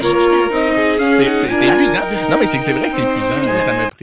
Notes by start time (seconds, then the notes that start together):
0.00 A#3 F4 A#4 C#5
0.49 C4 D#4 D#5
0.75 G#4
0.98 C#4 F5
1.22 D#4 F#5
1.46 D4 F4 A#4 G#5
1.96 D#4 G5
2.91 C4 C5
3.43 G#3 G#5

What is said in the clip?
je, je t'en- Fou. C'est, c'est, c'est épuisant. Non, mais c'est que c'est vrai que c'est épuisant. Épuisant. Ça m'a pris